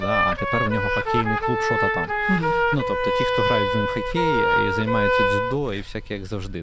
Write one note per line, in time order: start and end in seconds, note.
0.00 0.34 D5
0.37 0.69 C#5
0.69 1.04 B4
1.05 1.22 A4
1.24 1.41 G#4
1.41 2.08 A4
2.08 2.41 G#4
2.41 2.75 A#4
2.78 4.15 B4
4.15 4.84 A#4
4.86 5.55 B4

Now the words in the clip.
да, а тепер в нього хокейний клуб, що то там. uh Ну, тобто, ті, хто грають з ним в хокей і займаються дзюдо, і всякі, як завжди,